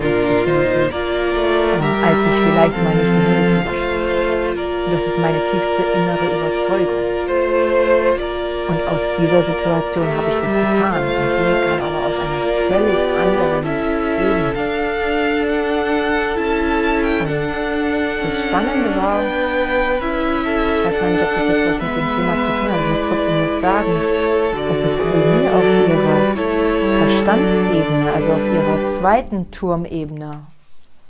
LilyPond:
<<
  \new Staff \with { instrumentName = "violin" } { \time 4/4 \tempo 4 = 66 ais'8 c''8 d''4 e''4 f''4~ | f''4 d''2. | c''4 d''2 e''4 | f''4 d''2 e''4 |
f''4 fis''4 a''8. g''16 fis''4~ | fis''4 g''4 e''4 fis''4 | e''4 d''4 cis''4 d''4~ | d''4 cis''4 d''4 b'4 | }
  \new Staff \with { instrumentName = "violin" } { \time 4/4 f'4 ais'2 a'4 | c''4 ais'2. | c''4 ais'2. | c''4 ais'4 g'4 a'4~ |
a'1~ | a'4 b'4. a'4. | b'2 a'4. gis'8 | a'8 b'8 a'2~ a'8 g'8 | }
  \new Staff \with { instrumentName = "viola" } { \time 4/4 d'8 dis'8 f'4 g'4 c'4 | f'1~ | f'2. g'4 | f'2. e'4 |
d'2 e'4 d'4~ | d'2 e'4 d'4 | b4 e'2 fis'4~ | fis'4 e'4 d'2 | }
  \new Staff \with { instrumentName = "cello" } { \time 4/4 ais,4 ais8 a8 g4 f4 | a4 ais2. | a4 ais2 a8 g8 | a4 ais4 b4 cis'4 |
d'2 cis'4 d'4 | cis'4 b4 cis'4 d'4 | gis2 a4 d8 e8 | fis8 g8 a8 g8 fis8 d8 g4 | }
>>